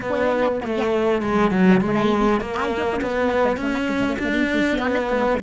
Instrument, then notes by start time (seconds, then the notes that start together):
cello
0.01 B3
0.64 A3
1.22 G#3
1.50 F#3
1.80 G#3
2.40 A#3
3.01 B3
3.56 C#4
4.18 D4
4.78 B3